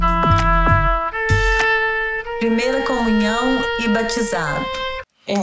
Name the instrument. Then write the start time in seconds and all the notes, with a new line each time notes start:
oboe
0.00 E4
1.12 A4
2.25 A#4
4.46 C5